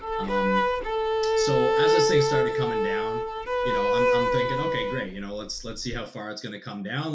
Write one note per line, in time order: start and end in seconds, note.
0.00 0.27 A4
0.28 0.81 B4
0.84 3.45 A4
3.45 5.05 B4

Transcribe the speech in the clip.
Um, so as this thing started coming down, you know, I'm, I'm thinking, okay, great. You know, let's, let's see how far it's going to come down.